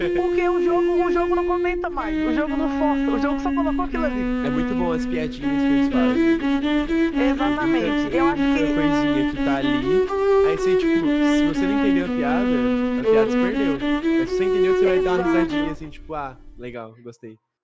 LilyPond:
\new Staff \with { instrumentName = "viola" } { \time 4/4 \tempo 4 = 122 f'1 | dis'4 cis'2. | b2. cis'4 | b8 e'8 cis'8 d'8 e'8 cis'8 d'8 e'8 |
d'8 e'8 cis'8 d'4. cis'8 d'8 | fis'8 g'4 fis'8 e'8 d'4 cis'8~ | cis'8 b2 a8 b8 cis'8 | d'8 e'8 fis'2 e'8 d'8 | }